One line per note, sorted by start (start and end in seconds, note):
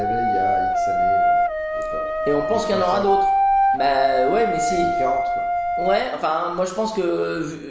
0.00 0.74 F#5
0.74 1.47 F5
1.47 2.99 D#5
3.04 3.77 G5
3.77 6.05 F5